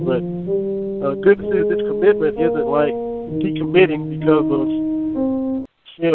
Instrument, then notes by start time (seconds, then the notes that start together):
tuba
0.00 F3
0.45 G3
1.41 G#3
2.36 A#3
3.27 D#3
4.20 D#4
5.15 C4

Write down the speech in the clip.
but uh, good to see that this commitment isn't like decommitting because of seeing